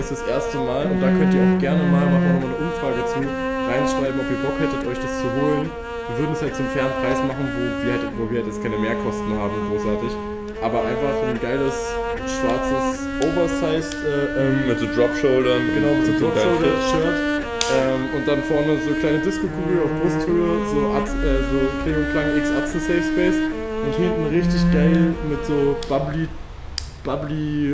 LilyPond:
\new Staff \with { instrumentName = "cello" } { \time 4/4 \tempo 4 = 74 ais4 fis4 f4 ais4 | c'4 cis'4 c'4 ais4 | c'4 cis'4 gis2~ | gis4 a4 ais4 c'4 |
cis'4 d'2 dis'4 | ais8 c'8 d'8 ais8 dis'2 | dis4 gis4 cis'4 d'4 | dis'4 a4 f4 ais4 | }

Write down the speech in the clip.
es das erste Mal und da könnt ihr auch gerne mal, machen wir nochmal eine Umfrage zu, reinschreiben, ob ihr Bock hättet, euch das zu holen. Wir würden es halt zum fairen Preis machen, wo wir halt, wo wir halt jetzt keine Mehrkosten haben, großartig. Aber einfach ein geiles, schwarzes, oversized, äh, ähm, mit so Drop-Shouldern. genau, und- mit so. Drop-Shoulder-Shirt. Ähm, und dann vorne so kleine Disco-Kugel auf Brusthöhe, so, Atz, äh, so Kling und Klang X Atzen Safe Space. Und hinten richtig geil mit so bubbly, bubbly,